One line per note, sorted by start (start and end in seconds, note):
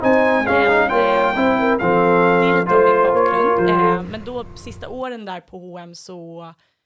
0.00 0.47 C4
0.00 0.44 D#4
0.00 0.42 C5
0.00 0.46 G#5
0.42 0.67 C#4
0.42 0.87 G#4
0.42 0.88 F5
0.50 0.91 C#4
0.68 0.89 D#4
0.88 1.35 A#3
0.88 1.34 F4
0.88 1.33 C#5
0.88 1.77 G5
1.35 1.79 C4
1.35 1.80 E4
1.35 1.57 C5
1.59 1.81 A#4
1.78 2.69 F3
1.78 2.65 C4
1.78 2.67 A4
1.78 2.67 F5
2.65 3.12 A3
2.65 3.99 F4
2.65 3.34 C5
2.65 3.12 C5
3.12 3.57 A#3
3.12 3.57 C#5
3.34 3.79 A#4
3.57 4.02 F3
3.57 4.02 C5
3.79 4.01 A4